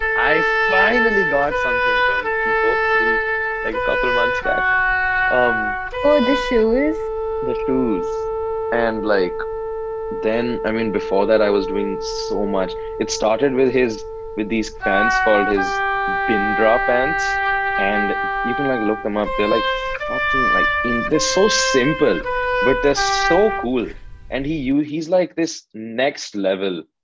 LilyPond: \new Staff \with { instrumentName = "oboe" } { \time 4/4 \tempo 4 = 81 a'2 b'4 a'4~ | a'4 b'4 fis'2 | b'4 a'2.~ | a'1~ |
a'1 | fis'4 g'2.~ | g'2 c''4 d''4~ | d''8 c''4. b'4 g'4 | }